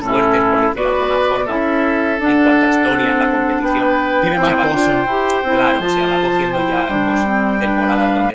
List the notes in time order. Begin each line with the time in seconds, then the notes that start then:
0.00 A2 C#4 E4 A4
0.74 B3 F#4 B4 D5
1.45 C#4 E4 A4 E5
2.19 D4 F#5
2.89 C4
3.61 B3 B4 G5
4.35 C4 E4 C5
4.71 D4 F4
5.06 E4 G4
5.43 C4 E4
5.79 F3 F4 A5
6.52 E4 G5
6.87 G3 D4
7.24 C4
7.59 D4 B4
7.97 F5